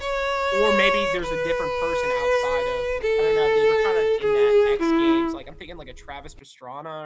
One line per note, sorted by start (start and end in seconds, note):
0.00 1.19 C#5
1.22 3.01 B4
3.01 4.20 A4
4.21 4.79 G#4
4.79 5.39 E4